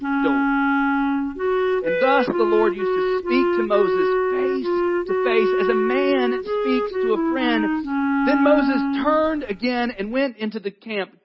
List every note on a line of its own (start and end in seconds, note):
0.00 1.35 C#4
1.35 1.81 F#4
1.81 2.28 B4
2.30 2.74 F4
2.74 3.20 F#4
3.22 3.68 F4
3.68 4.60 F#4
4.60 5.05 F4
5.05 6.43 F#4
6.43 6.89 G#4
6.90 7.13 F#4
7.13 7.36 E4
7.36 7.82 D#4
7.82 9.20 C#4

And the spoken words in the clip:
door. And thus the Lord used to speak to Moses face to face as a man speaks to a friend then Moses turned again and went into the camp.